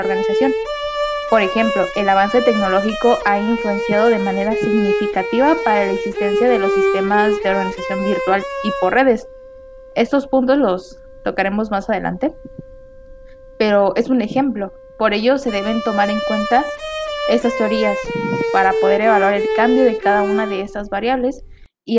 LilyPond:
\new Staff \with { instrumentName = "violin" } { \time 4/4 \tempo 4 = 93 a'4 d''4 cis''4 d''4~ | d''8 dis''8 ais'2 gis'4 | ais'4. gis'8 g'4 gis'8 ais'8 | c''4 cis''4 c''2~ |
c''1~ | c''1 | d''2 dis''8 d''8 c''4 | ais'4 a'8 g'8 a'4 g'4 | }